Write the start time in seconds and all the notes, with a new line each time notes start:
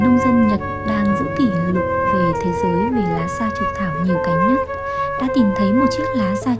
0.00 C5
0.58 C#5
1.74 C5
2.32 A#4
2.91 G#4
3.18 C#5
4.07 C5
4.66 C#5
5.26 C5